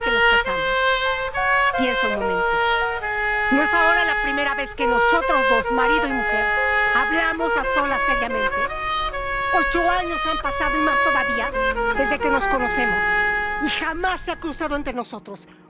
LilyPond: \new Staff \with { instrumentName = "oboe" } { \time 4/4 \tempo 4 = 138 ais'4 c''2 cis''4 | c''4 ais'2 gis'4~ | gis'2. ais'4 | c''4 ais'4 gis'2~ |
gis'4 ais'8 c''8 cis''4 c''8 cis''8 | dis''4 cis''2 dis''4 | cis''2~ cis''8 c''8 ais'8 gis'8 | ais'8 g'8 gis'2. | }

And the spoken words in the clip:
que nos casamos. Piensa un momento. ¿No es ahora la primera vez que nosotros dos, marido y mujer, hablamos a solas seriamente? Ocho años han pasado y más todavía desde que nos conocemos y jamás se ha cruzado entre nosotros